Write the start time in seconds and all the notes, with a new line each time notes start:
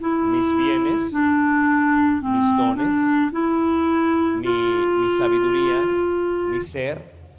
0.00 E4
1.11 D4
2.21 C4
2.75 D4
3.31 E4
4.42 F4